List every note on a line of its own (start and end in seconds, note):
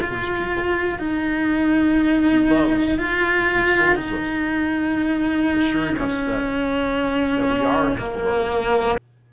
0.00 0.98 F4
0.98 2.98 D#4
2.98 3.95 F4
3.95 5.95 D#4
5.97 7.97 C#4
7.97 8.97 A#3